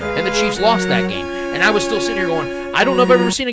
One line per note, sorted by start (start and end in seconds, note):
0.00 0.56 G#3
0.00 0.56 G#4
0.00 0.56 B4
0.00 0.55 F5
0.55 1.10 F#3
0.55 1.11 A#4
0.55 3.33 C#5
0.55 1.08 F#5
1.08 2.77 C#4
1.08 2.78 F4
1.08 2.75 G#5
2.79 3.33 F#3
2.79 3.04 F#4
2.79 3.33 A#5
3.04 3.32 F4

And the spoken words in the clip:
And the Chiefs lost that game. And I was still sitting here going, I don't know if I've ever seen a